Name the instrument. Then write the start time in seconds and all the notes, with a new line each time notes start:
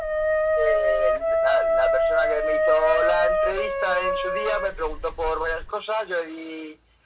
flute
0.00 D#5
1.19 E5
2.34 D#5
3.54 C#5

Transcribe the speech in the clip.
que la, la persona que me hizo la entrevista en su día me preguntó por varias cosas, yo di-